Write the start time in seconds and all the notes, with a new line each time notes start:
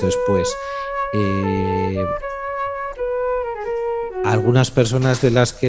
0.00 B4
0.49 C#5
1.43 A4
1.95 D5
2.21 C#5
2.96 B4
3.43 A#4
3.54 G#4
3.64 A#4
4.10 F#4